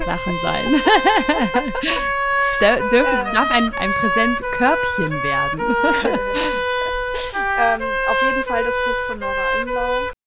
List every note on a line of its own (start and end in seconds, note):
0.00 1.85 C5
1.85 2.78 C#5
2.78 3.24 B4
3.24 3.70 D#5
3.71 4.41 C#5
4.41 5.10 B4
5.10 5.56 C#5
5.57 6.04 A#4
6.05 7.32 B4
7.32 7.79 G4
7.79 8.45 C5
8.45 9.15 B4
9.21 9.65 C5
9.65 10.12 B4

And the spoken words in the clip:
Sachen sein. Es dürfen darf Ähm. ein ein Präsentkörbchen werden. Ähm, auf jeden Fall das Buch von Nora Imlau,